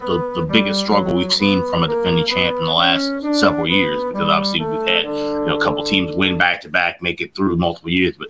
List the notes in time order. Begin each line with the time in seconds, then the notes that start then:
0.00 B3
0.48 G3
0.89 F#3
1.39 B3
1.86 A#3
2.28 B3
2.77 C#4
3.22 D4
3.68 B3
4.12 G3
4.58 A3
5.03 D3